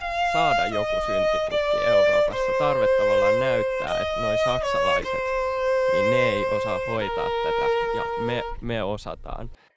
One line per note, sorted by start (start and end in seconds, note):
0.00 0.72 F5
0.72 1.49 D#5
1.51 2.28 D5
2.31 3.87 C5
3.87 4.63 D#5
4.63 5.02 C#5
5.03 6.98 C5
6.99 8.55 A#4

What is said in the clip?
saada joku syntipukki Euroopassa? Tarve tavallaan näyttää, että noi saksalaiset, niin ne ei osaa hoitaa tätä ja me, me osataan.